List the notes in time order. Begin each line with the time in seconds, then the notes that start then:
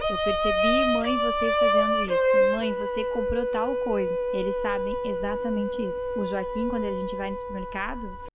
0.00 D#5
1.04 D5
2.08 C5
2.60 B4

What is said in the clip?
Eu percebi, mãe, você fazendo isso. Mãe, você comprou tal coisa. Eles sabem exatamente isso. O Joaquim, quando a gente vai no supermercado,